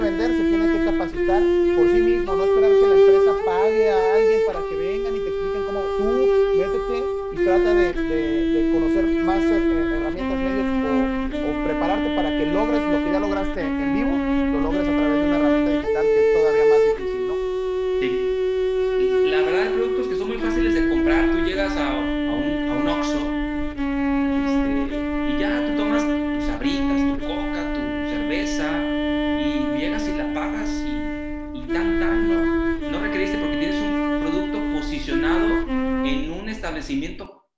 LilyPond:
\new Staff \with { instrumentName = "viola" } { \time 4/4 \tempo 4 = 53 e'4 f'4 g'4 a'4 | g'2~ g'8 f'8 e'4~ | e'4 c'4 d'2 | cis'4 d'4 a'4 fis'4~ |
fis'2 e'4 d'4~ | d'4 cis'4 d'4. cis'8 | d'1 | e'4 d'2 e'8 c'8 | }